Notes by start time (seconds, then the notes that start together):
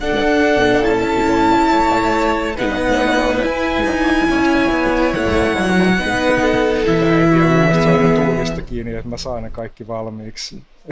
0.00 D4 A4 F#5
0.82 C#4 E4 A5
1.69 A3 C#5
2.55 B3 D#4 B4 F#5
3.41 E4 G#5
3.83 D#4
4.29 C#4 C#5
4.70 B3
5.14 A3 F#5
5.58 F#3
5.98 B3 D#4 B4
6.41 A4
6.84 E3 E4 E5
7.30 F#4
7.70 B3 G#4